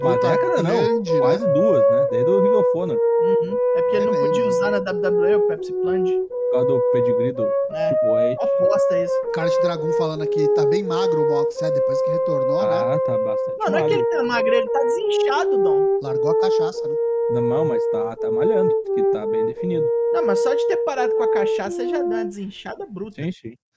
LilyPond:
\new Staff \with { instrumentName = "horn" } { \time 4/4 \tempo 4 = 86 b'4 ais'8 b'8 cis''4 b'4 | ais'4 b'2 gis'4 | fis'4 b'4. cis''8 dis''4 | cis''4 c''16 ais'16 c''8 ais'8 gis'4 ais'8~ |
ais'8 c''2. ais'8~ | ais'8 c''8 ais'8 gis'8 g'4 a'4 | ais'2 a'4 g'8 a'8 | ais'2 a'4 f'4 | }